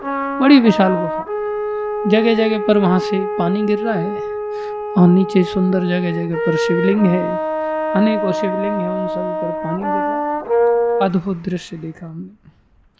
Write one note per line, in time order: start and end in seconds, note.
0.00 0.63 C#4
0.64 1.26 D#4
1.26 6.31 G#4
6.32 6.96 A#4
6.96 9.80 D#4
9.82 10.45 D4
10.46 11.09 A#3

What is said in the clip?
बड़ी विशाल गुफा। जगह जगह पर वहाँ से पानी गिर रहा है, और नीचे सुंदर जगह जगह पर शिवलिंग है। अनेकों शिवलिंग है, उन सभी पर पानी गिर रहा है। अद्भुत दृश्य देखा हमने।